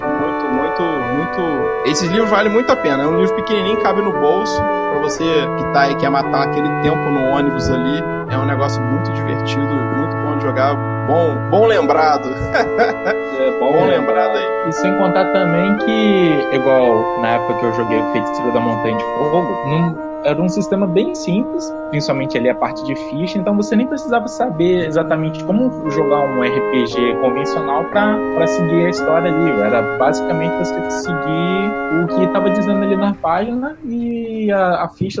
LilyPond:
<<
  \new Staff \with { instrumentName = "trumpet" } { \time 4/4 \tempo 4 = 58 d''2 e''4 cis''4 | d''4 cis''4 b'2 | a'2.~ a'16 e''8.~ | e''2~ e''16 f''4 g''8.~ |
g''16 a''2 ais''4 g''8.~ | g''1~ | g''4 c''4 cis''4 dis''4 | f''4 fis''4 f''4 dis''4 | }
  \new Staff \with { instrumentName = "horn" } { \time 4/4 a'4 b'2 a'4~ | a'8 gis'8 a'2 gis'4 | e'2.~ e'16 a'8.~ | a'4~ a'16 cis''4 d''4 c''8.~ |
c''4~ c''16 d''2 ais'8.~ | ais'1~ | ais'4 gis'4 g'4 gis'4~ | gis'1 | }
  \new Staff \with { instrumentName = "trombone" } { \time 4/4 fis'2 e'2 | d'4 e'4 fis'4 e'4 | cis'1~ | cis'4~ cis'16 a'2 g'8.~ |
g'16 f'2. dis'8.~ | dis'1~ | dis'2 cis'4 dis'4 | cis'4 dis'4 cis'4 dis'4 | }
  \new Staff \with { instrumentName = "tuba" } { \time 4/4 d'8 cis'8 b8 a8 gis4 a8 gis8 | fis4 e4 d4 e4 | a,2.~ a,16 a8.~ | a2~ a16 d'4 e'8.~ |
e'16 f'4 d'4 ais4 dis'8.~ | dis'1 | dis4 gis4 ais4 c'4 | cis'4 c'4 cis'4 c'4 | }
>>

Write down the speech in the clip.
Muito, muito, muito. Esses livros valem muito a pena. É um livro pequenininho, cabe no bolso. Pra você que tá aí, quer matar aquele tempo no ônibus ali. É um negócio muito divertido, muito bom de jogar. Bom, bom lembrado. É Bom lembrado aí. E sem contar também que, igual na época que eu joguei o Feiticeiro da Montanha de Fogo, não era um sistema bem simples, principalmente ali a parte de ficha, então você nem precisava saber exatamente como jogar um RPG convencional para seguir a história ali. Era basicamente você seguir o que estava dizendo ali na página e a, a ficha